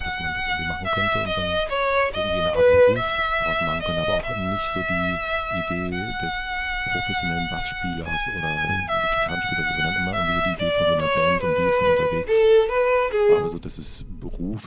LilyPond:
\new Staff \with { instrumentName = "violin" } { \time 4/4 \tempo 4 = 142 fis''2 e''4 dis''4 | cis''4 dis''4 b'4 e''4~ | e''4 dis''4 e''2~ | e''2 fis''2~ |
fis''2. gis''4~ | gis''4 e''4 fis''2 | e''4 d''4 cis''4 b'4~ | b'4 a'4 b'4 gis'4 | }